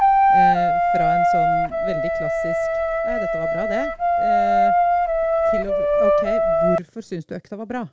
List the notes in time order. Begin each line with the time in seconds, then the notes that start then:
0.00 G5
0.54 F5
1.70 E5
3.98 F5
5.07 E5
5.67 D5
6.24 E5